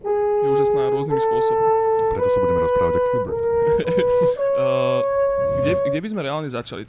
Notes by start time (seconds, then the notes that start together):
0.03 G#4
1.09 A4
2.18 B4
3.28 A#4
3.83 B4
4.36 C#5